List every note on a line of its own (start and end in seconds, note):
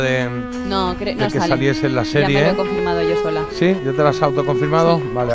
0.00 1.18 B3
1.18 2.34 D#4
2.34 3.50 G#4
3.50 5.27 F#4